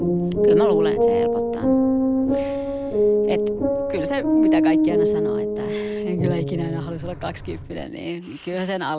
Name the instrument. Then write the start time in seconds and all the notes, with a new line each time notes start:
tuba
0.00 F3
0.35 G#3
0.96 A#3
1.62 C4
2.28 C#4
2.91 G#3
3.60 C#4
4.23 D#4
4.88 G#3
6.19 C#3